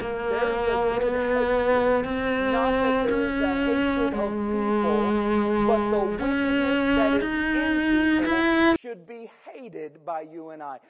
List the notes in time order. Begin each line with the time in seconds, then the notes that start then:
0.00 A#3
1.01 B3
2.04 C4
3.09 C#4
4.12 G#3
6.18 C#4
7.20 D#4
8.25 E4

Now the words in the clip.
There's a good hatred. Not that there is the hatred of people, but the wickedness that is in people should be hated by you and I.